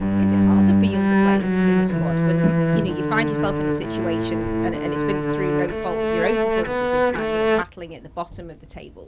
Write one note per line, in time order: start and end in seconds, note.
0.00 0.93 G2
0.93 1.40 G3
1.42 1.89 F#3
1.91 2.87 E3
2.87 3.81 D3
3.81 4.73 A2
4.73 5.68 D3
5.70 6.65 A3
6.65 7.13 B3
7.16 7.61 A3